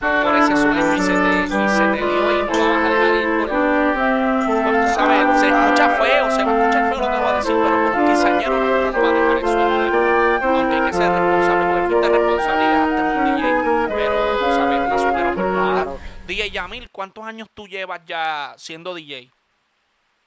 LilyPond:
<<
  \new Staff \with { instrumentName = "flute" } { \time 4/4 \tempo 4 = 121 a'2 d''4 b'4 | d''4 c''2 d''4 | e''4. f''8 g''4 f''4 | e''4 f''4 e''8 d''8 c''4 |
f''4 e''4 c''4 f''8 g''8~ | g''2 f''2 | d''4 g''4 fis''4 gis''4 | dis''4 f''2 cis''4 | }
  \new Staff \with { instrumentName = "oboe" } { \time 4/4 fis'8 e'8 fis'8 g'8 a'4 g'4 | b'4 a'2 g'4~ | g'4 a'4 g'2~ | g'4 a'4 b'4 a'4~ |
a'8 b'8 c''4 g'4 c''4 | d''4 c''8 ais'8 a'2 | ais'2. gis'8 ais'8 | b'2 ais'8 gis'8 ais'4 | }
  \new Staff \with { instrumentName = "clarinet" } { \time 4/4 d'2.~ d'8 e'8 | f'4 e'4 f'8 e'8 d'4 | c'2 d'2 | c'2 b4 e'4 |
f'4 g'4 e'4 f'4~ | f'4 e'4 f'2~ | f'4 dis'2. | gis'2 fis'8 f'8 fis'4 | }
  \new Staff \with { instrumentName = "bassoon" } { \time 4/4 d'4 d8 e8 fis4 g4 | gis4 a2 b4 | c'4 a4 b2 | c'4 a4 gis4 a4 |
d'4 c'4 ais4 a4 | ais4 c'4 f2 | ais4 dis'4. cis'8 b8 ais8 | gis4 cis'4 cis4 fis4 | }
>>